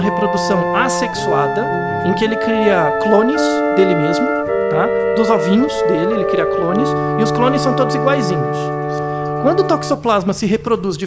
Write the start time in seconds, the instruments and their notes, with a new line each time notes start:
0.00 tuba F3, trombone F4, horn C5, trumpet A5
1.13 trombone C#3, tuba G#3, horn F5
1.69 tuba F3
2.23 tuba C#4, trombone A4, horn E5
3.33 tuba D4, horn D5, trumpet F5
4.45 tuba G3, trombone A#4, trumpet E5
5.57 tuba A3, trombone A4, horn C#5
6.09 trombone G4, trumpet D5
6.67 tuba D3, trombone F#4, horn A4